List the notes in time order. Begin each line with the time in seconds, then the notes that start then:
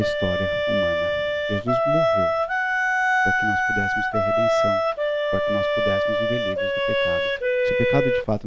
0.00 D5
1.66 E5
2.48 F#5
4.12 E5
4.96 D5
6.56 C#5
7.40 B4